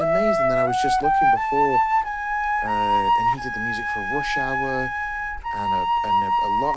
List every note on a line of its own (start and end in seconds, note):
0.00 0.67 E5
0.67 1.01 F#5
1.03 1.35 G5
1.35 2.03 A5
2.04 2.67 G#5
2.67 3.34 A#5
3.36 5.39 G#5
5.43 6.74 A#5